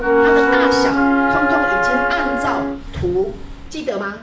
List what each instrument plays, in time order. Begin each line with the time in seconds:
0.00 bassoon A#3, clarinet C#4, oboe F#4, flute A#4
0.44 bassoon B3
0.92 bassoon C#4, oboe F4, flute G#4